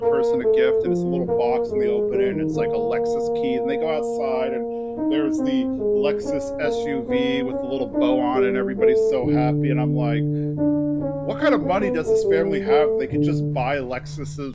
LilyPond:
\new Staff \with { instrumentName = "tuba" } { \time 4/4 \tempo 4 = 142 ais4 a4 f4 ais4 | gis4 g8 dis8 ais2~ | ais2.~ ais8. dis'16~ | dis'8. c'4 gis4 cis'4 ais16~ |
ais8. b4 cis'4 d'4 g16~ | g8. a4 d2~ d16~ | d4 d'4 cis'4 d'8 cis'8 | b8 a8 g4 a4 d4 | }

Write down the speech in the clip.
person a gift and it's a little box and they open it and it's like a Lexus key and they go outside and there's the Lexus SUV with the little bow on and everybody's so happy and I'm like what kind of money does this family have? They could just buy Lexuses